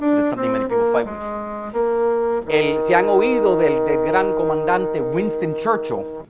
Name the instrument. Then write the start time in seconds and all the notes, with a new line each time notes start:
bassoon
0.00 D4
0.35 C4
0.69 A#3
1.04 G#3
1.72 A#3
2.45 D#3